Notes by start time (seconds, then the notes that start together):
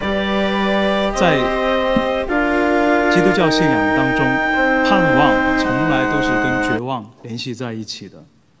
0.00 G3 G4 B4 D5
1.12 C4 C5 D#5
2.28 D4 F4 A#4 F5
3.37 D#4 G5
4.52 C4 C5
5.63 G#3 F#5